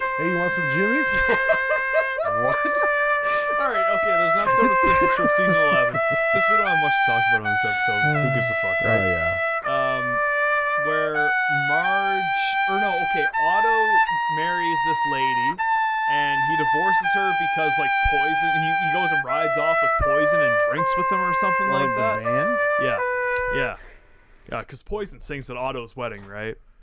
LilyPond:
\new Staff \with { instrumentName = "trumpet" } { \time 4/4 \tempo 4 = 81 c''2. d''4~ | d''4 e''4 c''4 d''4 | e''4 g''4 fis''4 e''4~ | e''4 d''2 fis''4 |
g''2 a''4 ais''4~ | ais''4 a''2 g''4~ | g''2 e''4 d''4 | c''2 d''4 b'4 | }